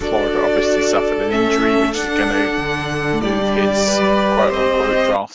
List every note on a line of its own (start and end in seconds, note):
0.00 1.28 D4
0.00 1.28 F#4
0.00 3.22 A4
0.00 1.30 D5
1.30 1.95 A3
1.30 1.93 C#4
1.30 1.94 E5
1.93 3.86 D4
1.93 2.57 D4
1.93 3.21 F#5
2.57 3.22 D3
3.21 4.50 G3
3.21 3.86 G4
3.21 4.50 D5
3.87 5.16 G4
3.87 4.48 B4
4.48 5.14 C4
4.48 5.12 C5
4.48 5.16 D#5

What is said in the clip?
Florida. Obviously suffered an injury, which is going to move his quote unquote draft